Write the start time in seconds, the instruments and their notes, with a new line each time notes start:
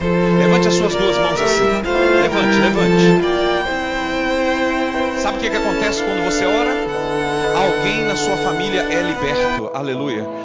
0.00 cello F3, viola F4, violin A4 C5
0.90 cello A#3, violin A#4 D5
1.35 cello A3, viola G4, violin E5
1.60 cello G3
1.84 cello A3, viola F4, violin C5 F5
2.27 cello G3, viola E4, violin A#4 G5
2.72 cello F3, viola F4, violin A4 A5
3.20 cello A#3, violin D5 G5
3.64 cello C4, viola E4, violin C5
5.49 cello C#4, violin A4 A5
5.95 viola D4, cello D4, violin F5
6.85 cello D3, violin F#5
8.70 cello D4
9.14 cello B3, violin B4
9.37 violin G5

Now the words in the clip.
Levante as suas duas mãos assim. Levante, levante. Sabe o que, que acontece quando você ora? Alguém na sua família é liberto, aleluia.